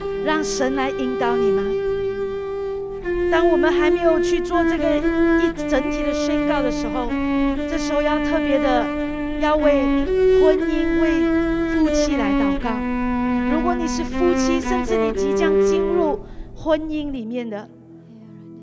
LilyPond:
\new Staff \with { instrumentName = "viola" } { \time 4/4 \tempo 4 = 119 g'1~ | g'2 f'2~ | f'4 e'8 d'8 e'4 d'4~ | d'2 cis'4 d'4~ |
d'2. cis'4 | fis'4 e'2~ e'8 d'8 | cis'4 b2. | c'4 b8 a8 g2 | }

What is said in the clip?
让神来引导你吗？当我们还没有去做这个一整体的宣告的时候，这时候要特别的要为婚姻、为夫妻来祷告。如果你是夫妻，甚至你即将进入婚姻里面的，